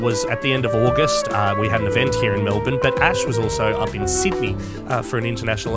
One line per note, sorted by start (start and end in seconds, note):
0.00 0.30 B4
0.31 0.61 C#5
0.63 1.20 D5
1.20 1.79 C#5
1.79 2.39 B4
2.39 2.69 A#4
2.69 3.29 B4
3.31 3.91 A#4
3.93 4.53 F#4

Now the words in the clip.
was at the end of August. Uh, we had an event here in Melbourne, but Ash was also up in Sydney uh, for an International